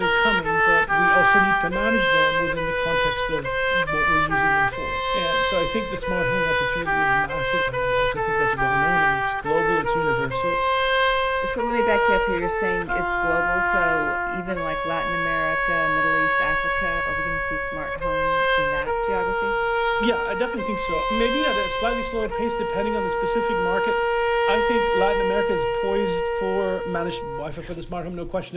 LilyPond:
\new Staff \with { instrumentName = "oboe" } { \time 4/4 \tempo 4 = 70 ais'8 a'8 g'4 c''4 b'4 | c''8 d''8 g'8 c''4. b'4 | g'8 c''8 b'8 a'8 g'4 a'8 ais'8 | c''4. ais'4 a'8 f'4~ |
f'4 cis''2.~ | cis''4 c''4 ais'2 | c''2 ais'2~ | ais'1 | }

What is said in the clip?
are coming, but we also need to manage them within the context of what we're using them for. And so I think the smart home opportunity is massive. And I also think that's well known and it's global, it's universal. So let me back you up here. You're saying it's global. So even like Latin America, Middle East, Africa, are we going to see smart home in that geography? Yeah, I definitely think so. Maybe at a slightly slower pace, depending on the specific market. I think Latin America is poised for managed Wi Fi for the smart home, no question